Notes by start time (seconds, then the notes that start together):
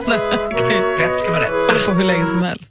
0.00 G#3 G#4 B4 E5
0.49 A#3 F#4 C#5
0.96 B3 D#5
1.21 G#4 B4
1.35 A4
1.44 E3 G#4 C#5
1.94 F#3 F#4 A#4
2.17 E4